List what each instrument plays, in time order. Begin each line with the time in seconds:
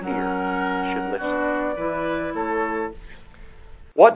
0.00 bassoon F#3, clarinet C#4, oboe A#4, flute F#5
1.17 bassoon B3, clarinet D4, oboe F#4, flute D5
1.75 bassoon E3, clarinet E4, oboe B4
2.33 bassoon A3, oboe A4, flute C#5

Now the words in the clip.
hear, should listen. What